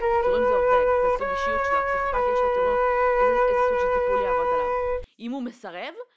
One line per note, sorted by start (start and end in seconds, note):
0.00 0.22 A#4
0.22 1.18 B4
1.19 2.13 C#5
2.13 5.01 B4